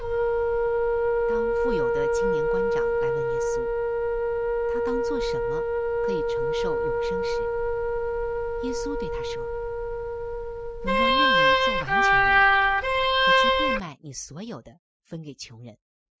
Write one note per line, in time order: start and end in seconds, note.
0.00 10.86 A#4
10.86 11.83 C5
11.87 12.82 G4
12.82 13.79 C5